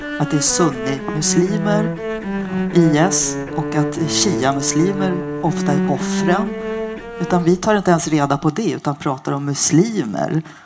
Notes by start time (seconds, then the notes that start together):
0.00 D4
0.23 C#4
0.47 B3
0.73 A3
0.98 G#3
1.21 F#3
1.48 E3
1.96 A3
2.23 G3
2.45 F#3
2.72 E3
2.97 D3
3.22 C#3
3.50 D3
3.95 A2
4.46 D3
5.46 F#3
5.97 G3
6.46 A3
7.00 A#3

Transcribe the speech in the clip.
att det är sunni-muslimer, IS, och att shia-muslimer ofta är offren. Utan vi tar inte ens reda på det, utan pratar om muslimer.